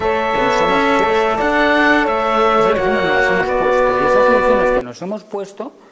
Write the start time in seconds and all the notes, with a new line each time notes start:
0.00 A3 A4 C#5 E5
0.37 B3
0.68 C#4
1.03 A3
1.36 D4 D5 F#5
2.03 A3 C#5 E5
2.76 A#3 F#4 F#5
3.45 B3 B4 D5